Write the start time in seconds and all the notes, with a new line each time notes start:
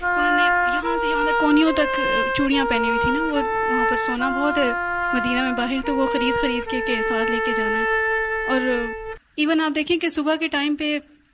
0.00 F4
0.83 A#4
1.65 C5
2.51 A#4
3.33 A4
4.18 F4
5.83 A#4
6.65 A4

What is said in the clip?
انہوں نے یہاں سے یہاں تک کونیوں تک چوڑیاں پہنی ہوئی تھی نا، وہ وہاں پر سونا بہت ہے۔ مدینہ میں باہر تو وہ خرید خرید کے کے ساتھ لے کے جانا ہے۔ اور ایون آپ دیکھیں کہ صبح کے ٹائم پہ